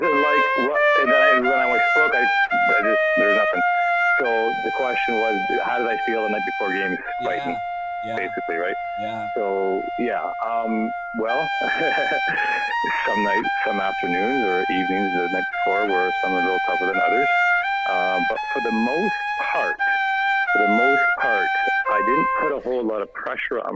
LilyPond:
\new Staff \with { instrumentName = "trumpet" } { \time 4/4 \tempo 4 = 85 c''4 d''8 dis''8 f''4 g''8 f''8 | dis''4 f''4 g''2~ | g''2 f''2~ | f''1 |
g''4. gis''8 ais''4 g''4~ | g''2 f''8 g''4. | f''4 g''4 gis''2 | g''4 f''4 g''4 c''4 | }